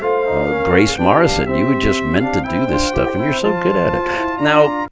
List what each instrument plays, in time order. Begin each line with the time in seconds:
0.00 tuba A3, trombone F4, horn C5, trumpet F5
0.26 trombone D#4
0.46 tuba A#3, trombone C#4, horn A#4
0.84 horn G#4
0.96 tuba B3, trombone D4, horn G4, trumpet G5
1.22 trumpet F5
1.46 tuba C4, trombone C4, trumpet E5
2.19 trombone D4, trumpet F5
2.43 trombone E4, horn C5, trumpet G5
2.67 tuba D4, trombone F4
2.93 tuba E4, trombone G4
3.17 tuba C4, trombone E4
3.42 tuba F3, trombone F4, trumpet A5
3.92 tuba F4
4.16 tuba E4
4.37 tuba D4, horn D5, trumpet A#5